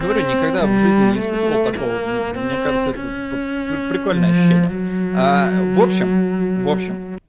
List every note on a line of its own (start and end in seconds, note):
0.00 0.57 C4
0.60 1.14 G3
1.14 1.73 A3
1.76 2.34 A#3
2.34 2.93 C4
2.95 4.11 C#4
4.11 4.68 F3
4.68 7.18 F#3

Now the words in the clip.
говорю, никогда в жизни не испытывал такого. Мне кажется, это прикольное ощущение. А, в общем, в общем.